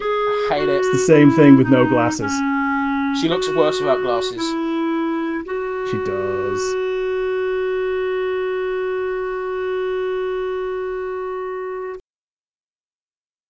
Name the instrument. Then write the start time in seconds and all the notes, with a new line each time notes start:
clarinet
0.00 G#4
0.56 F#4
1.10 E4
1.62 D#4
2.19 C#4
3.27 F#4
4.35 E4
5.45 F#4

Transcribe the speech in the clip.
I hate it. It's the same thing with no glasses. She looks worse without glasses. She does.